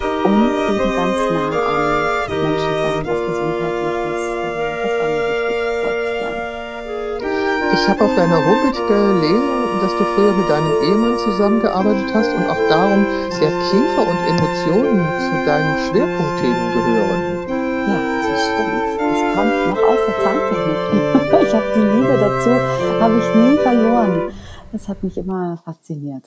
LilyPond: <<
  \new Staff \with { instrumentName = "violin" } { \time 4/4 \tempo 4 = 79 dis''2 f''4 dis''4 | f''1~ | f''4. g''4 a''4 ais''8~ | ais''2.~ ais''8 g''8~ |
g''4. a''2 g''8~ | g''4 a''2 g''4~ | g''4 f''4 e''4 d''4~ | d''4 e''4 d''2 | }
  \new Staff \with { instrumentName = "flute" } { \time 4/4 ais'4 c''4 d''4 ais'4 | d''1~ | d''4. ais'4 c''4 d''8~ | d''2.~ d''8 c''8~ |
c''1~ | c''2.~ c''8 ais'8 | a'4. b'8 c''2 | b'4 c''2 b'4 | }
  \new Staff \with { instrumentName = "clarinet" } { \time 4/4 g'4. gis'4. g'4 | f'2 ais'2~ | ais'4 gis'8 g'8 f'8 dis'4 f'8~ | f'2.~ f'8 e'8 |
d'8 e'4 f'2~ f'8~ | f'8 e'8 f'2 e'4~ | e'4 f'8 g'8 a'2 | g'2 a'4 g'8 f'8 | }
  \new Staff \with { instrumentName = "tuba" } { \time 4/4 dis'8 d'8 c'4 ais4 dis4 | ais1~ | ais4. dis'8 d'8 c'4 ais8~ | ais2 a8 ais8 g8 c'8 |
ais8 a8 g8 f8 g8 f4 a16 f16 | c'4 f2 c'4 | cis'4 d'4 a8 g8 f8 d8 | g4 c4 f4 g4 | }
>>